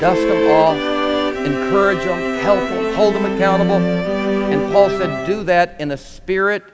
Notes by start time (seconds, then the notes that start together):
0.00 A3 E4 A4 C5
0.66 B3 D4 G4 D5
1.34 C4 E5
2.34 B3
2.68 A3 A4
3.04 G3
3.38 F3 D5
4.04 G3 B3 G4
4.70 C3 G3 E5